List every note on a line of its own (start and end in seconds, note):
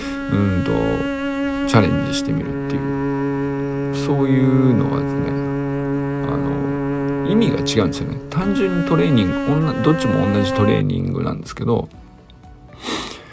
0.00 2.40 C#4
2.41 8.41 C#3
8.42 9.61 C#4
9.61 10.81 C4